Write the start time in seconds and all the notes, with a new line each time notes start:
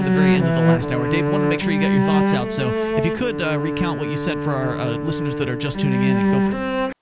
0.00 F#3
0.40 E3
0.80 D3
1.60 G3
2.38 A3
3.19 D3
5.74 G3
6.51 C4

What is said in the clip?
at the very end of the last hour. Dave, wanted to make sure you got your thoughts out. So if you could uh, recount what you said for our uh, listeners that are just tuning in and go for it.